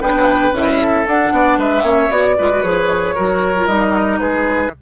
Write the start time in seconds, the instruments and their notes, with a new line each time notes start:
0.00 bassoon B3, clarinet D4, oboe B4, flute G5
0.51 bassoon C#4, clarinet E4, flute E5
0.80 oboe A4
1.06 bassoon D4, clarinet D4, flute F#5
1.31 bassoon B3, oboe D5
1.57 bassoon G#3, oboe B4, flute E5
1.82 bassoon A#3, clarinet C#4, oboe C#5
2.10 bassoon B3, clarinet F#4, flute D5
2.38 bassoon G#3, clarinet F4, oboe B4
2.51 clarinet F#4
2.62 bassoon F3, clarinet G#4, flute C#5
3.14 bassoon F#3, clarinet F#4, oboe A#4
3.56 clarinet F4
3.66 bassoon G3, clarinet D#4, flute D#5
4.19 bassoon G#3, oboe G#4, flute B4